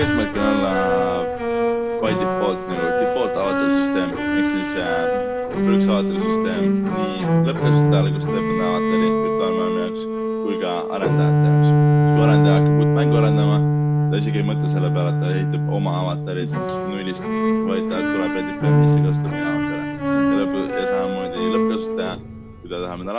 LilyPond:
\new Staff \with { instrumentName = "double bass" } { \time 4/4 \tempo 4 = 87 d'8 cis'8 b4 ais4 fis4 | b4 cis'4 d'4 b4 | g4 a8 g8 fis8 e8 d4 | a1 |
d1~ | d1 | fis4 a4 d'4 d4 | d'4 cis'4 b4 a4 | }